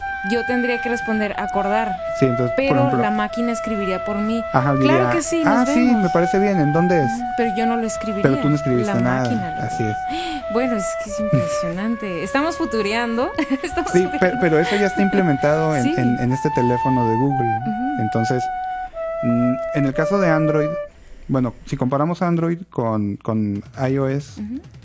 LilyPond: \new Staff \with { instrumentName = "flute" } { \time 4/4 \tempo 4 = 92 g''2 fis''4 e''4 | fis''4 e''2 d''4 | e''4 fis''4 g''4 fis''4 | e''2 fis''2 |
e''4 d''4 cis''2~ | cis''4 fis''2.~ | fis''4 a''4. g''8 fis''4~ | fis''4 e''4. d''4. | }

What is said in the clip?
yo tendría que responder, acordar, Sí, entonces, por pero ejemplo, la máquina escribiría por mí. ajá, diría, claro que sí, ah, nos sí, vemos". me parece bien. ¿En dónde es? Pero yo no lo escribiría. Pero tú no escribiste la nada. máquina lo- Así es. Bueno, es que es impresionante. Estamos futureando. Estamos Sí, futureando. pero eso ya está implementado en, Sí. en- en este teléfono de Google. Entonces, mm, en el caso de Android, bueno, si comparamos Android con, con iOS,